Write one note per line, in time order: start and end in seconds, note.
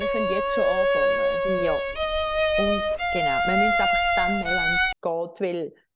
0.00 1.95 C#5
1.95 2.94 D#5
2.98 4.44 F5
4.44 4.93 F#5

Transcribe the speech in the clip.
Wir können jetzt schon anfangen. ja. Und genau, wir müssen es einfach dann nehmen, wenn es geht, weil